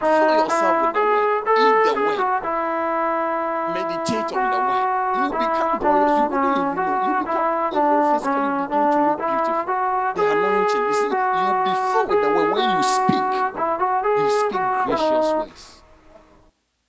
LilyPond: \new Staff \with { instrumentName = "trombone" } { \time 4/4 \tempo 4 = 124 dis'4 e'4 gis'4 a'4 | gis'8 fis'8 e'2.~ | e'4 fis'2 e'4 | d'4 cis'4 fis'4 e'4 |
d'4 cis'4 d'4 e'4 | fis'4 gis'2 fis'4~ | fis'4 gis'4 fis'2 | e'8 fis'8 gis'4 fis'8. e'16 dis'4 | }